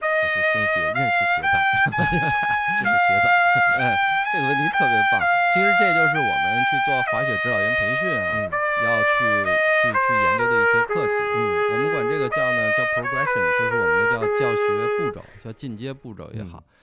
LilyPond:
\new Staff \with { instrumentName = "trumpet" } { \time 4/4 \tempo 4 = 127 dis''2 f''4 g''4 | gis''2 f''2 | g''4 gis''4 g''4 f''4~ | f''4 g''2 dis''4~ |
dis''2 d''2 | dis''4 c''4 ais'4 gis'4~ | gis'2 dis''4. cis''8 | b'4 ais'4 gis'2 | }